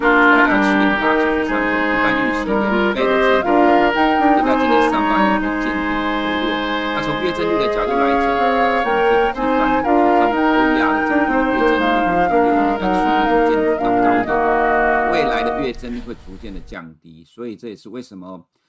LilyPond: <<
  \new Staff \with { instrumentName = "flute" } { \time 4/4 \tempo 4 = 122 ais'2. c''4~ | c''4 ais'4 dis''4 f''4 | g''4 gis''4 ais''4 gis''4~ | gis''2. dis''4 |
f''2 g''4 gis''4 | f''4 g''2. | f''2 fis''4 f''8 dis''8 | f''4 dis''2. | }
  \new Staff \with { instrumentName = "oboe" } { \time 4/4 f'4 g'2 gis'4~ | gis'4 ais'4 c''4 ais'4~ | ais'4 c''4 cis''4 c''4~ | c''1 |
cis''2. c''4 | ais'2. c''4~ | c''4 ais'2.~ | ais'8 gis'8 fis'2. | }
  \new Staff \with { instrumentName = "clarinet" } { \time 4/4 d'2 dis'2~ | dis'4. f'8 g'4 f'4 | dis'1~ | dis'2. gis'4~ |
gis'2 ais'4 dis'4 | f'4 dis'2.~ | dis'4 d'4 dis'2 | d'4 ais2. | }
  \new Staff \with { instrumentName = "bassoon" } { \time 4/4 ais4 g4 dis4 gis4~ | gis4 g4 c'4 d'4 | dis'8 d'8 c'8 ais8 gis8 g8 gis4~ | gis1 |
cis'4 c'4 ais4 c'4 | d'4 dis'4. d'8 c'8 ais8 | gis8 f8 ais8 gis8 fis8 gis8 ais4 | ais,4 dis2. | }
>>